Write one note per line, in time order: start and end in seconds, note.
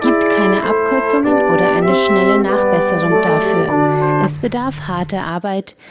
0.00 0.62 E4
0.00 1.24 E4
0.00 0.61 G#4
0.00 0.61 D5
0.61 1.23 A3
0.61 1.22 A4
0.61 1.23 C5
1.22 1.86 B3
1.22 1.83 D4
1.22 3.06 G4
1.22 1.81 D5
1.81 2.44 C4
1.81 2.47 C4
1.81 2.43 E5
2.45 3.07 G3
2.45 3.07 B3
2.45 4.00 D5
3.07 3.68 F#3
3.07 3.68 A3
3.07 3.39 A4
3.42 3.69 G4
3.68 4.29 D3
3.68 4.31 D4
3.68 4.31 F#4
4.00 4.30 C5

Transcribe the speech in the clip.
gibt keine Abkürzungen oder eine schnelle Nachbesserung dafür. Es bedarf harter Arbeit,